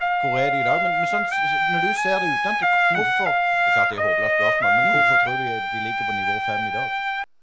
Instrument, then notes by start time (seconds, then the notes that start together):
trumpet
0.00 F5
1.31 G5
1.96 G#5
2.62 F5
2.94 F#5
3.25 F5
3.96 D#5
4.61 F5
5.26 G5